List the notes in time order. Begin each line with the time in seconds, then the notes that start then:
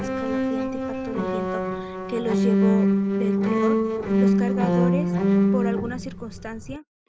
0.00 C4
1.14 F#3
2.29 G3
3.47 A3
4.05 G3
4.60 F3
5.18 G3